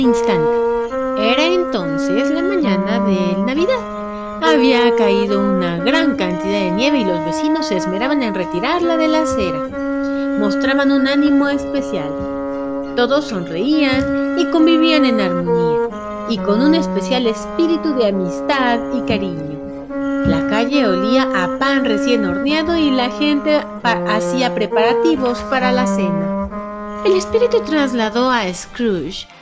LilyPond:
\new Staff \with { instrumentName = "bassoon" } { \time 4/4 \tempo 4 = 68 ais4 c'4 cis'4 g4 | gis4 ais4 c'8 cis'8 dis'4~ | dis'2 c'4 cis'4~ | cis'4 cis2~ cis8 cis'8~ |
cis'8 c'4 ais8 gis8 fis4 gis8~ | gis8 cis2 cis'4 c'8~ | c'8 cis'4 gis4. f4 | ais8 gis8 g4 gis2 | }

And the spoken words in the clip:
instante. Era entonces la mañana de Navidad. Había caído una gran cantidad de nieve y los vecinos se esmeraban en retirarla de la acera. Mostraban un ánimo especial. Todos sonreían y convivían en armonía, y con un especial espíritu de amistad y cariño. La calle olía a pan recién horneado y la gente hacía preparativos para la cena. El espíritu trasladó a Scrooge